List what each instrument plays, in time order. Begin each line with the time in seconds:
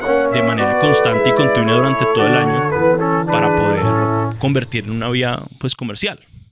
0.00 tuba A#3, trombone C#4, horn C#5, trumpet F#5
0.31 trumpet E5
0.56 tuba B3, trombone F#4, horn B4, trumpet D5
0.85 tuba A3
1.10 tuba G#3, trombone E4, trumpet E5
1.36 trumpet D5
1.65 tuba A3, horn A4, trumpet C#5
2.17 tuba D3, trombone F#4, trumpet D5
2.46 trumpet C#5
2.70 tuba E3, trombone B3, trumpet B4
2.98 trombone C#4, trumpet A4
3.25 trombone D4, horn G#4, trumpet B4
3.76 tuba A2, trombone C#4, trumpet A4
3.84 horn E4